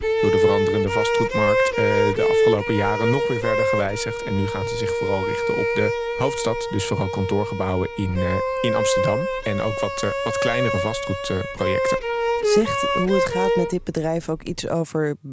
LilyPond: \new Staff \with { instrumentName = "violin" } { \time 4/4 \tempo 4 = 140 a'2 ais'4 c''4 | ais'4 a'4 ais'2 | c''4 ais'2.~ | ais'1~ |
ais'2. c''4~ | c''2 cis''2~ | cis''2. c''4 | ais'4 gis'8 cis''4 c''8 ais'4 | }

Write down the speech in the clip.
door de veranderende vastgoedmarkt uh, de afgelopen jaren nog weer verder gewijzigd. En nu gaan ze zich vooral richten op de hoofdstad. Dus vooral kantoorgebouwen in, uh, in Amsterdam. En ook wat, wat kleinere vastgoedprojecten. Zegt hoe het gaat met dit bedrijf ook iets over